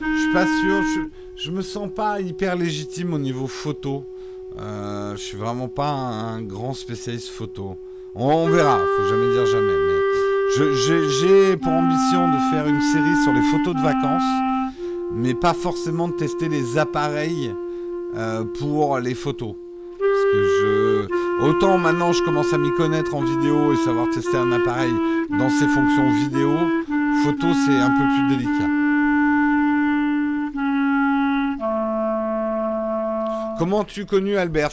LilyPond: \new Staff \with { instrumentName = "clarinet" } { \time 4/4 \tempo 4 = 57 dis'4 fis'2.~ | fis'1 | g'2. c'4 | d'4 c'4 f'2~ |
f'2. g'4 | f'2 e'4 f'8 e'8 | d'4 e'8 d'8 cis'4 d'4~ | d'4 cis'4 a2 | }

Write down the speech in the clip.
Je suis pas sûr. Je, me sens pas hyper légitime au niveau photo. Euh, je suis vraiment pas un grand spécialiste photo. On, verra, faut jamais dire jamais. Mais j'ai pour ambition de faire une série sur les photos de vacances, mais pas forcément de tester les appareils euh, pour les photos. Parce que je. Autant maintenant je commence à m'y connaître en vidéo et savoir tester un appareil dans ses fonctions vidéo, photo c'est un peu plus délicat. Comment tu connu Albert?